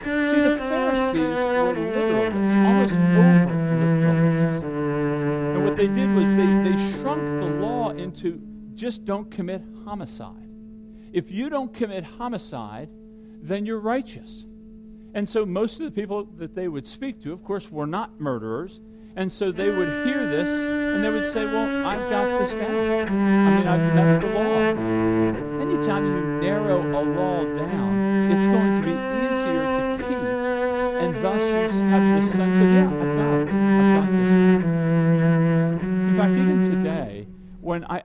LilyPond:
\new Staff \with { instrumentName = "cello" } { \time 4/4 \tempo 4 = 52 d'8 c'8 b8 a8 g8 f8 e4 | d4 g4 d4 a4~ | a1~ | a1~ |
a4 d'4. cis'8 b8 a8 | g8 e8 a8 a,8 d2 | g4 c'4 b4 a8 g8 | fis8 d8 g8 fis8 e4 fis4 | }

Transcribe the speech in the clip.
See, the Pharisees were literalists, almost over literalists. And what they did was they, they shrunk the law into just don't commit homicide. If you don't commit homicide, then you're righteous. And so most of the people that they would speak to, of course, were not murderers. And so they would hear this and they would say, Well, I've got this down. I mean, I've met the law. Anytime you narrow a law down, it's going to be easier to keep, and thus you have this sense of, yeah, I've got it. I've got this one. In fact, even today, when I,